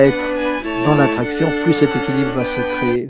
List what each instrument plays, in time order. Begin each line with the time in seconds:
0.00 cello B3, viola D4, violin B4 F#5
0.35 violin G#5
0.62 cello A3, viola E4, violin C#5 A5
1.19 cello D4, viola D4, violin A4 F#5
1.81 cello C#4
2.35 cello B3, violin B4 G5